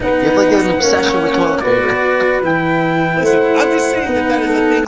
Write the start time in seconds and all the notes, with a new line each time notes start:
0.00 B3 D#4 B4 F#5
0.79 A#3 C#4 C#5
1.59 B3 F#4 B4 D5
2.41 E3 E4 G5
3.20 A3 C5 F#5
4.02 B3 D#4 B4
4.46 A4